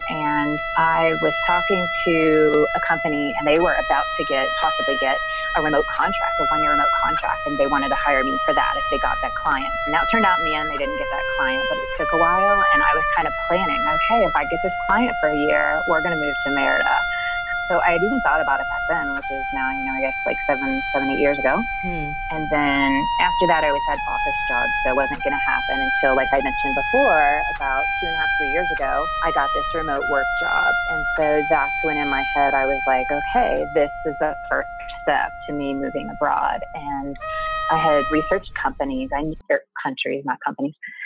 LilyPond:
\new Staff \with { instrumentName = "oboe" } { \time 4/4 \tempo 4 = 50 e''2. dis''4~ | dis''4 e''4 dis''2 | e''4 c''4 d''4 e''4 | f''1 |
g''2. ais''4 | gis''4 g''4 gis''4 g''4 | dis''4 f''4 g''2 | f''2. dis''4 | }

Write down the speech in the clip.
And I was talking to a company, and they were about to get, possibly get a remote contract, a one year remote contract. And they wanted to hire me for that if they got that client. Now, it turned out in the end, they didn't get that client, but it took a while. And I was kind of planning okay, if I get this client for a year, we're going to move to Merida. So I had even thought about it back then, which is now, you know, I guess like seven, seven, eight years ago. Hmm. And then after that, I always had office jobs. So it wasn't going to happen until, like I mentioned before, about two and a half, three years ago, I got this remote work job. And so that's when in my head, I was like, okay, this is the first step to me moving abroad. And I had researched companies, I or countries, not companies.